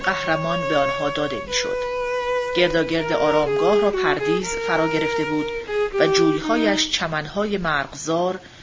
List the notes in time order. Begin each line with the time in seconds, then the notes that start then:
0.00 C#5
1.47 B4
2.97 A#4
3.46 G#4
3.93 F#4
4.19 G#4
4.42 A#4
5.66 G#4
5.91 G4
6.41 D#4